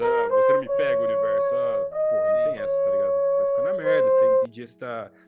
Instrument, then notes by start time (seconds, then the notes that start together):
horn
0.01 A#4
0.30 C5
0.66 C#5
1.91 D#5
2.56 C#5
3.82 C5